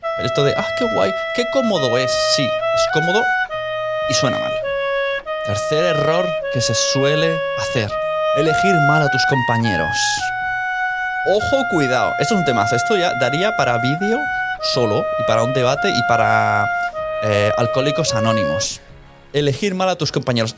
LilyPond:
\new Staff \with { instrumentName = "clarinet" } { \time 4/4 \tempo 4 = 103 e''2. dis''4~ | dis''8 e''8 fis''4 dis''2 | cis''4 dis''2 cis''4~ | cis''4. dis''4 f''4 fis''8 |
ais''8 gis''4 fis''2 f''8~ | f''1 | fis''4 dis''2 f''4~ | f''4 dis''2 cis''4 | }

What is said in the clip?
Pero esto de, ah, qué guay, qué cómodo es. Sí, es cómodo y suena mal. Tercer error que se suele hacer. Elegir mal a tus compañeros. Ojo, cuidado. Esto es un temazo. Esto ya daría para vídeo solo y para un debate y para eh, alcohólicos anónimos. Elegir mal a tus compañeros.